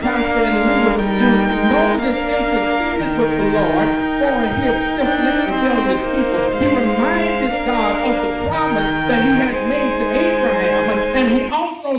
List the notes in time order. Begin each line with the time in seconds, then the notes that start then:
0.00 A#3 D4 A#4 F5
0.50 G#3
0.97 G3 D#4 G5
1.52 G#3
1.98 A#3 D4 F5
2.98 D#3 D#4 G5
3.99 D#4
5.04 D4
5.48 C4 C5
6.01 A#3
6.51 G#3 F5
7.49 A#3 D4 A#4
8.49 D#3 D#4 G5
9.48 G#3 C5 G#5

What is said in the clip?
pastor and leader would do, Moses interceded with the Lord for his stiff necked, rebellious people. He reminded God of the promise that he had made to Abraham. And he also